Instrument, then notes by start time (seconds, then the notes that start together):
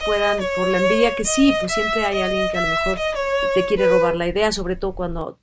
violin
0.00 D#5
0.39 C#5
1.24 D#5
1.68 E5
2.11 D#5
2.53 E5
2.96 D#5
3.14 C#5
3.76 B4